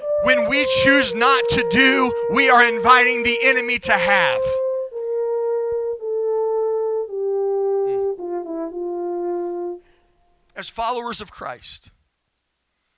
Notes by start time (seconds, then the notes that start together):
0.00 D5
0.53 C5
1.07 A#4
3.83 C5
4.91 A#4
5.99 A4
7.08 G4
8.18 F4
8.44 E4
8.71 F4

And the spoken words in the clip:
When we choose not to do, we are inviting the enemy to have. Hmm. As followers of Christ,